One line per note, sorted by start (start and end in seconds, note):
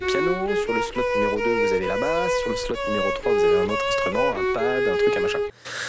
0.01 0.46 F#4
0.47 0.66 G#4
0.66 0.89 A#4
0.94 1.36 B4
1.36 1.80 A#4
1.80 2.72 B4
2.74 3.19 C#5
3.23 3.68 G#4
3.68 4.12 C#5
4.12 4.35 B4
4.36 4.58 F#4
4.58 5.49 G#4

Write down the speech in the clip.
piano, sur le slot numéro 2, vous avez la basse, sur le slot numéro 3, vous avez un autre instrument, un pad, un truc, un machin.